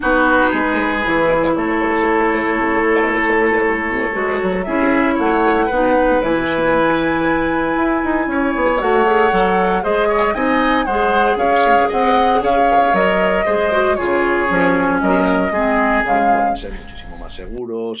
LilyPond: <<
  \new Staff \with { instrumentName = "flute" } { \time 4/4 \tempo 4 = 116 b'2. cis''4~ | cis''1~ | cis''4 e''4 fis''2 | gis''1~ |
gis''4 fis''2 dis''4 | gis''4 fis''4 f''4 fis''4 | f''4 dis''2 cis''4~ | cis''4 dis''2 f''4 | }
  \new Staff \with { instrumentName = "oboe" } { \time 4/4 fis'4 gis'2 a'4~ | a'1~ | a'4 gis'4 cis''4 b'4~ | b'1 |
cis''2. c''8 cis''8 | dis''4 c''4 cis''4 dis''4 | cis''2 c''4 gis'4~ | gis'4 ais'4 gis'2 | }
  \new Staff \with { instrumentName = "clarinet" } { \time 4/4 dis'2 e'2~ | e'1 | fis'4 e'2 dis'4 | e'1~ |
e'4 fis'8 gis'8 a'4 gis'4 | dis'4 gis'2.~ | gis'4 ais'4 gis'8 fis'8 f'4 | cis'2 c'4 gis4 | }
  \new Staff \with { instrumentName = "bassoon" } { \time 4/4 b4 gis4 e4 a4~ | a1 | gis8 fis8 cis'4 a4 b4 | e2. e'8 dis'8 |
cis'8 b8 a4 fis4 gis4 | c'4 gis4 cis'4 c'4 | cis'4 fis4 gis4 cis4 | f4 fis4 gis4 cis4 | }
>>